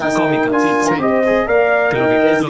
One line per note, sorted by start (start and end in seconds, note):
0.00 0.48 D#4
0.00 1.00 A#4
0.00 0.50 G5
0.48 0.96 D4
0.48 0.99 F4
0.48 0.87 G#5
0.87 0.99 A#5
0.98 1.46 C4
0.98 1.23 G4
0.98 1.46 C5
0.98 1.47 D#5
1.26 1.46 G#4
1.46 1.95 A#3
1.46 2.43 A#4
1.46 1.92 D5
1.46 1.94 F5
1.92 2.43 D#4
1.92 2.41 D#5
1.92 2.42 G5